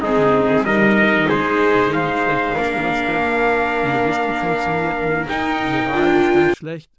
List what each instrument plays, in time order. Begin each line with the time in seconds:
0.00 double bass G#3, viola C4, trumpet D#4 G#4
0.62 double bass G3, viola D#4, trumpet A#4 D#5
1.27 double bass G#3, trumpet G#4 C5
1.92 trumpet C5 F5
2.56 double bass A#3, viola D4, trumpet A#4
5.28 viola D#4, double bass D#4, trumpet G5
5.92 double bass D4, viola F4